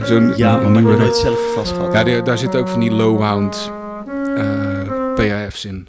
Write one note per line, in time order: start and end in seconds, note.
0.00 0.39 C#4
0.39 0.80 C4
0.82 1.63 A#3
1.63 2.44 F3
2.44 3.24 F#3
3.24 4.05 G#3
4.05 4.86 C#4
4.87 5.28 C4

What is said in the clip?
zo'n ja, maar, maar nieuwe nooit zelf vast gehad. Ja, die- daar zitten ook van die lowhound eh PAF's in.